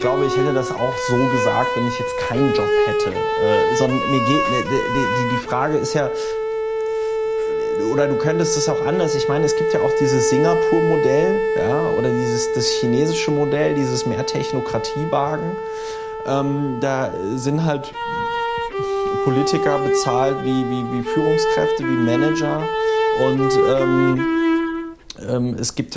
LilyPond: \new Staff \with { instrumentName = "violin" } { \time 4/4 \tempo 4 = 77 fis'4 b'2 gis'4 | a'4 cis''4 b'4 a'4~ | a'1~ | a'1~ |
a'1~ | a'2. ais'4 | g'2. a'4 | e'4 a'4 g'8 f'8 e'4 | }